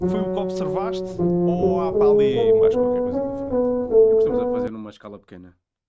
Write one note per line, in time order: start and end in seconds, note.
0.00 1.17 F#3
1.18 1.57 F3
1.60 1.92 F#3
1.92 2.31 G#3
2.36 2.73 A3
2.73 3.12 B3
3.12 3.50 C#4
3.50 3.89 B3
3.90 4.29 A3
4.29 4.68 B3